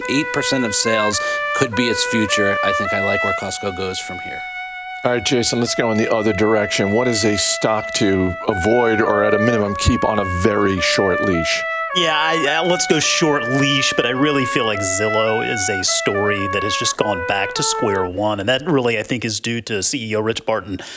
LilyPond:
\new Staff \with { instrumentName = "trumpet" } { \time 4/4 \tempo 4 = 106 b'4. c''8 d''4 b'4 | d''4 e''4 fis''2~ | fis''2 e''2~ | e''2. fis''4 |
d''4 cis''2 d''4 | e''4 cis''4 fis''4 d''4~ | d''4 cis''4 e''4 fis''4 | e''8 d''8 cis''4 b'4 a'4 | }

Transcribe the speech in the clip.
8% of sales, could be its future. I think I like where Costco goes from here. All right, Jason, let's go in the other direction. What is a stock to avoid or at a minimum keep on a very short leash? Yeah, I, I, let's go short leash, but I really feel like Zillow is a story that has just gone back to square one. And that really, I think, is due to CEO Rich Barton